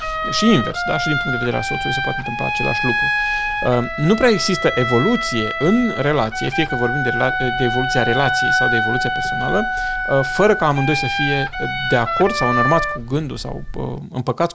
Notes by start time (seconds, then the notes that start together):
0.00 D#5
0.73 F5
1.51 G5
2.23 G#5
3.71 E5
6.30 F#5
6.51 G5
6.69 F#5
10.75 G5
11.52 F#5
12.05 E5
12.24 D5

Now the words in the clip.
Și invers, da? și din punct de vedere al soțului se poate întâmpla același lucru. Uh, nu prea există evoluție în relație, fie că vorbim de, rela- de evoluția relației sau de evoluția personală, uh, fără ca amândoi să fie de acord sau înărmați cu gândul sau uh, împăcați